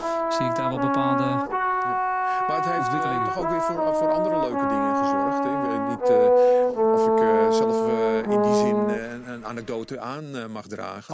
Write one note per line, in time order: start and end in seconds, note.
0.00 0.74 E4
0.74 1.49 C#4
1.51 3.39 F#4
3.40 3.75 E4
3.75 4.50 D#4
4.50 5.98 C#4
5.98 6.73 B3
6.73 8.23 A3
8.25 9.00 G#3